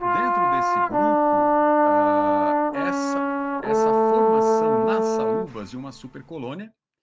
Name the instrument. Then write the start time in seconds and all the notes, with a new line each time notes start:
trombone
0.00 F4
0.91 D4
2.72 C#4
3.65 A3